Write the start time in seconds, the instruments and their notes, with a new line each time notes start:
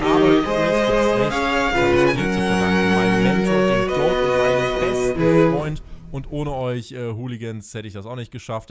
0.00 cello D#3, viola D#4, violin G4 D#5
0.44 cello G#3, viola G#4, violin C5
1.30 cello C#4, violin C#5 F5
1.72 cello C#3, viola F4, violin B4
1.95 violin F#5
2.06 violin G#5
2.13 cello F#3, viola C#4, violin A#4 F#5
3.46 viola F#4, violin C#5
3.86 cello B3, violin B4 D#5
4.77 cello B2
5.14 cello E3, viola E4, violin G#4 B4